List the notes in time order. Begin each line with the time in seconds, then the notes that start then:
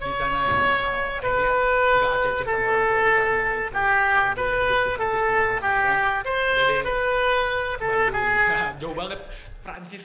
0.00 C#5
1.22 B4
2.45 A4
3.73 G4
4.36 B4
4.99 A4
5.61 G4
6.24 C5
6.84 B4
7.80 A4
8.12 G#4